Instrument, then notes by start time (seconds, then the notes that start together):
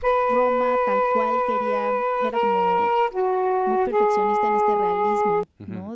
saxophone
0.02 B4
2.32 A#4
3.10 F#4
3.89 G#4